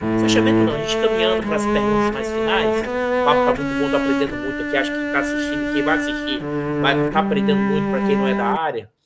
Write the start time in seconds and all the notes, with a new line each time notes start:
0.01 A2
0.70 A3
1.43 G#3
2.13 A3
2.84 B3
3.56 C#4
4.30 D4
6.40 D3
7.13 G3